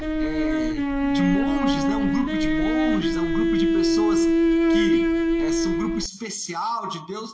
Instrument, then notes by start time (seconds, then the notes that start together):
viola
0.00 D#4
0.75 C#4
2.26 D#4
3.01 E4